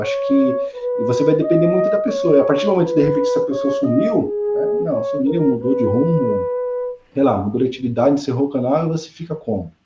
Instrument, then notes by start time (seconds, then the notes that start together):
horn
0.00 C#5
0.73 B4
1.41 D#5
2.07 C#5
2.82 B4
3.50 C#5
3.83 D#5
4.19 G#4
4.89 C#5
5.25 A#4
5.60 B4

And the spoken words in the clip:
Acho que e você vai depender muito da pessoa. A partir do momento, de repente, se a pessoa sumiu, né, não, sumiu, mudou de rumo, sei lá, mudou de atividade, encerrou o canal, e você fica como?